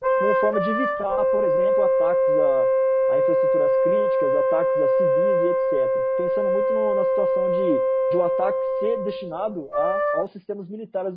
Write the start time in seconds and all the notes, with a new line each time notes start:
0.01 C5
0.53 D5
1.09 C5
9.71 D5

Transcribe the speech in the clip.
como forma de evitar, por exemplo, ataques a, a infraestruturas críticas, ataques a civis e etc. Pensando muito no, na situação de, de o ataque ser destinado a, aos sistemas militares